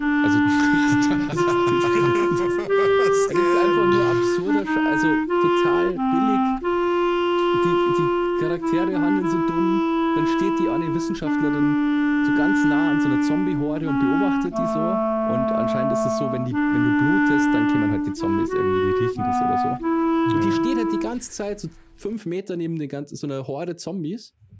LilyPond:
\new Staff \with { instrumentName = "clarinet" } { \time 4/4 \tempo 4 = 91 d'2 f'2 | g'4 f'4.~ f'16 d'16 dis'4 | f'4 c'4 f'2~ | f'4 e'8 d'8 e'2~ |
e'4 d'2.~ | d'4 cis'4 a2~ | a4 d'2~ d'8 e'8 | fis'4 b4 e'2 | }